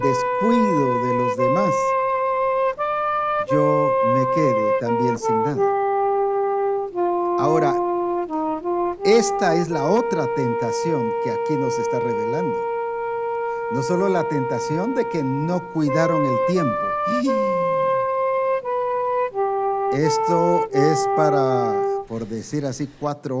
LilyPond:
\new Staff \with { instrumentName = "saxophone" } { \time 4/4 \tempo 4 = 87 b'2 c''2 | d''4 c''2 ais'8 a'8 | g'2 f'2 | dis'8 f'8 g'4 ais'2~ |
ais'1~ | ais'2. c''4 | d''4 c''2 b'4 | g'4 a'4 g'2 | }